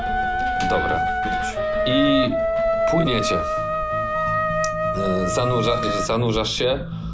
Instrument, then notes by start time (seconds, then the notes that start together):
flute
0.00 F#5
1.52 D#5
2.29 E5
3.04 D#5